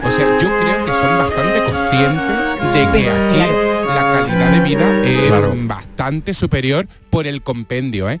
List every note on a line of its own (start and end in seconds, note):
0.00 0.45 C4
0.00 0.41 D#4
0.00 0.45 G#4
0.00 0.85 G#5
0.41 0.87 G#3
0.41 2.11 G#4
0.41 0.86 C5
0.86 1.29 C#4
0.86 1.28 C#5
0.86 1.29 F5
1.29 1.71 C4
1.29 1.71 D#5
1.71 1.92 C#4
1.71 3.41 C#5
1.71 2.14 F5
1.94 2.14 C4
2.13 2.57 A#3
2.13 2.34 C#4
2.13 2.57 F#5
2.34 2.55 D#4
2.57 3.00 G#3
2.57 2.78 F4
2.57 3.00 F5
2.78 2.99 C#4
3.00 3.42 G3
3.00 3.45 A#4
3.00 3.86 D#5
3.42 3.84 G#3
3.42 4.29 G#4
3.42 3.82 C5
3.82 4.27 C#3
3.82 4.25 C#5
3.82 4.27 F5
4.27 4.70 F3
4.27 4.69 C#4
4.27 4.68 B4
4.27 4.70 G5
4.68 5.12 G3
4.68 5.54 D#4
4.68 5.10 A#4
4.68 5.13 C#5
5.13 5.57 G#3
5.13 5.56 G#4
5.13 5.57 B4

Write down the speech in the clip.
O sea, yo creo que son bastante conscientes de Sí. que aquí claro. la calidad de vida es Claro. bastante superior por el compendio, ¿eh?